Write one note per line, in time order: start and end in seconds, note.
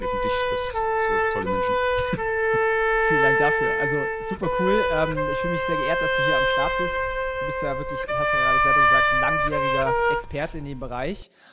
0.00 0.73 B4
0.73 1.45 A4
1.45 2.17 B4
2.17 4.36 A4
4.42 5.15 B4
5.15 8.07 C5
8.07 9.51 D5
9.51 9.84 C5
9.84 10.21 A#4